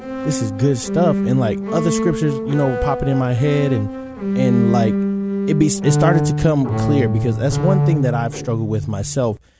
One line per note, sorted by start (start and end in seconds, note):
0.00 0.83 C4
0.84 1.67 G3
1.67 2.50 A3
2.53 3.36 B3
3.36 4.17 C4
4.17 5.83 G3
5.83 6.66 D3
6.67 7.50 A2
7.50 8.34 D3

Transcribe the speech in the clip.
this is good stuff. And like other scriptures, you know, were popping in my head and, and like, it be, it started to come clear because that's one thing that I've struggled with myself